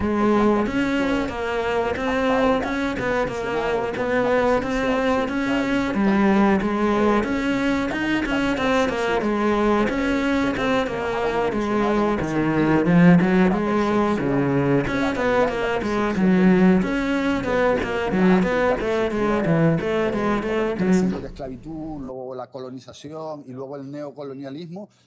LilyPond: \new Staff \with { instrumentName = "cello" } { \time 4/4 \tempo 4 = 91 gis4 cis'4 ais4 c'4 | cis'8 b8 ais4 b4 c'4 | cis'4 g4 gis4 cis'4 | dis'8 cis'8 c'8 ais8 gis4 cis'4 |
c'8 ais4 gis4 dis4 f8 | fis8 gis4 cis4 cis'8 b8 ais8 | gis8 fis4 cis'4 b8 ais8 fis8 | b8 a8 gis8 e8 a8 gis8 a8 fis8 | }